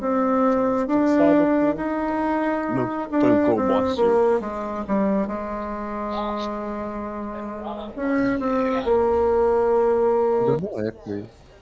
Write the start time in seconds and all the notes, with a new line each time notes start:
0.00 C4
0.87 D4
1.76 D#4
3.10 D4
3.56 C4
3.96 A#3
4.40 G#3
4.87 G3
5.27 G#3
7.95 C#4
8.39 C4
8.84 A#3